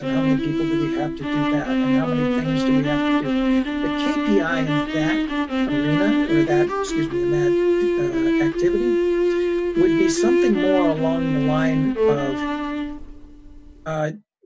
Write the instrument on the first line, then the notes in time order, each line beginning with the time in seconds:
viola
0.02 C4
0.38 E4
1.22 D4
1.65 C4
2.03 B3
2.42 C4
2.83 D4
3.23 C4
3.65 D4
4.47 C4
4.67 D4
4.86 D#4
5.28 D4
5.48 C4
5.68 D4
6.27 E4
6.48 F4
6.68 G4
6.89 E4
7.11 F4
8.12 E4
8.54 F4
9.74 E4
10.15 F4
10.53 D4
10.96 C4
11.95 A3
12.16 D4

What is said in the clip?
and how many people do we have to do that and how many things do we have to do. The KPI in that arena or that, excuse me, in that uh, activity would be something more along the line of uh,